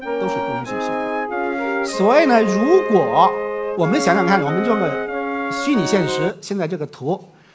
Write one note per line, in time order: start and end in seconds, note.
0.00 0.64 A#3
0.00 0.63 C#4
0.00 0.67 A#4
0.00 0.64 G5
0.64 1.27 C4
0.64 1.27 D#4
0.64 1.56 G#4
0.64 1.27 G#5
1.27 1.93 C#4
1.27 1.59 F4
1.27 1.87 F5
1.56 1.88 A#4
1.63 1.91 G4
1.87 5.70 G#4
1.87 3.80 C5
1.87 3.77 D#5
1.93 3.83 G#3
3.80 4.44 C#4
3.80 4.44 C#5
3.80 4.45 F5
4.44 5.06 C4
4.44 5.09 D#5
4.44 5.07 F#5
5.06 5.70 C#4
5.06 6.04 C#5
5.06 5.71 F5
5.71 6.30 D#4
5.71 6.30 F#4
5.71 6.30 F#5
6.04 6.30 C5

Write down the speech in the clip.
都是工具性的。所以呢，如果我们想想看，我们做个虚拟现实，现在这个图，